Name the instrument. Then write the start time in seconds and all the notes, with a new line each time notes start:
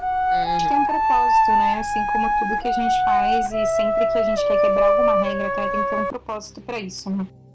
flute
0.00 F#5
0.44 G#5
0.87 A5
1.74 G#5
2.61 F#5
3.50 E5
4.36 D5
5.24 C#5